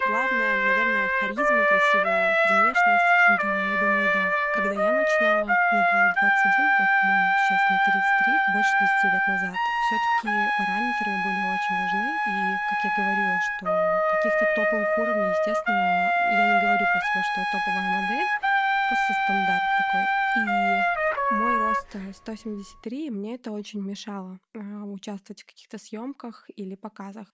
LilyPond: \new Staff \with { instrumentName = "trumpet" } { \time 4/4 \tempo 4 = 88 c''2 d''4 e''4 | f''4 d''2 dis''4 | f''4 g''2.~ | g''2 ais''4 gis''4~ |
gis''1 | dis''2. f''4~ | f''4 gis''2 g''4~ | g''2 f''8. dis''16 cis''4 | }